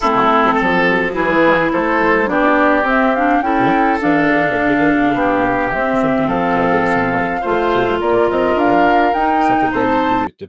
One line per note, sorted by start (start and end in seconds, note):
0.00 0.60 A3
0.00 1.12 C4
0.00 0.54 E4
0.00 1.13 A4
0.54 1.11 A4
0.60 1.15 F3
1.12 1.72 E3
1.12 2.26 E4
1.12 1.71 G#4
1.12 1.72 B4
1.72 2.28 A3
1.72 2.29 A4
1.72 2.29 C5
2.26 2.83 B3
2.26 2.83 D4
2.26 3.44 G4
2.26 2.86 D5
2.83 3.40 C4
2.83 3.13 C4
2.83 3.15 E5
3.15 3.42 D4
3.15 3.41 F5
3.41 3.98 C#4
3.41 4.00 E4
3.41 5.16 A4
3.41 3.98 G5
4.00 5.72 D4
4.00 5.14 D4
4.00 5.71 F5
5.14 5.71 B3
5.14 6.27 G4
5.71 7.42 C4
5.71 6.27 C4
5.71 6.27 E5
6.27 7.41 F3
6.27 7.41 A4
6.27 7.99 F5
7.41 8.00 A3
7.41 9.13 F4
7.41 7.98 C5
8.00 8.29 A#3
8.00 9.71 A#4
8.00 8.29 D5
8.30 8.55 C4
8.30 8.58 D#5
8.55 9.12 D4
8.55 9.13 F5
9.13 9.71 D#4
9.13 10.27 D#4
9.13 9.70 G5
9.71 10.27 C4
9.71 10.27 C5
9.71 10.27 A5